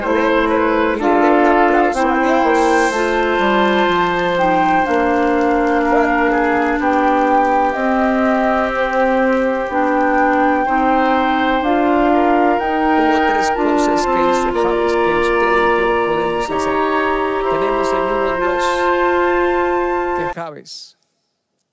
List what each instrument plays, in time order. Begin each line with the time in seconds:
0.00 bassoon A3, clarinet E4, oboe C5, flute C5
0.49 oboe B4
0.97 bassoon D4, clarinet F4, oboe A4, flute F5
1.93 bassoon C4, clarinet E4, oboe C5, flute G5
2.43 bassoon A#3
2.89 bassoon A3, clarinet F4, flute A5
3.38 bassoon G3
3.87 bassoon F3
4.37 clarinet D#4, flute G5
4.83 bassoon A#3, clarinet D4, flute F5
5.83 oboe A#4
6.31 oboe G#4
6.78 bassoon B3, oboe G4, flute G5
7.72 bassoon C4, clarinet C4, flute D#5
8.75 flute C5
9.69 bassoon B3, clarinet D4, flute G5
10.65 bassoon C4, clarinet D#4, oboe C5
11.61 bassoon D4, clarinet F4, flute F5
12.13 oboe A#4
12.58 bassoon D#4, clarinet D#4, flute G5
13.54 bassoon D4, clarinet F4, flute A5
14.02 bassoon C4, oboe C5
14.52 bassoon A#3, oboe D5, flute A#5
16.47 bassoon D#4, clarinet G4, oboe C#5
17.41 bassoon E4, oboe C5
18.37 clarinet F4, bassoon F4, flute A5